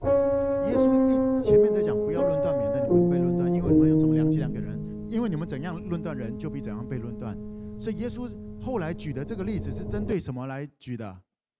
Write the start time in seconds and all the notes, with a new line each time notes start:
0.04 C#4
0.73 C4
1.45 G#3
2.16 C#4
2.89 F3
3.66 D#3
4.36 G#3